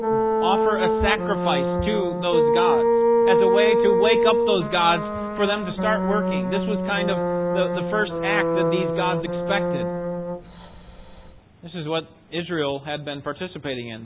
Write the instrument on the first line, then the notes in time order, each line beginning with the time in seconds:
bassoon
0.00 A3
1.16 F3
2.30 A#3
4.58 G#3
5.76 F#3
6.93 F3
8.08 E3
9.24 F3